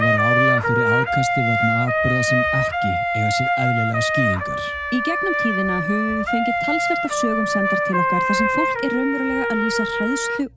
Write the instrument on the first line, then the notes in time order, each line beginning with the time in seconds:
trumpet
0.00 D#5
0.18 D5
0.63 A#4
1.05 F5
1.87 D#5
2.71 F5
3.93 D#5
4.39 D5
6.25 F5
7.09 D5
7.93 C5
8.75 A#4